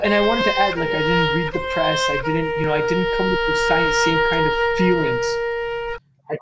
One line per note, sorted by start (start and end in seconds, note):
0.03 0.76 C5
0.76 1.51 A#4
1.52 2.23 C5
2.23 5.98 A#4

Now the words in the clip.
and I wanted to add, like, I didn't read the press. I didn't, you know, I didn't come with the same kind of feelings. I